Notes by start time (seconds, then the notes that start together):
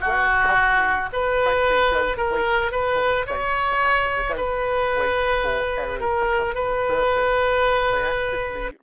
0.00 F#4
1.12 B4
2.17 A#4
2.71 B4
3.26 C#5
4.36 B4
6.00 A#4
6.55 B4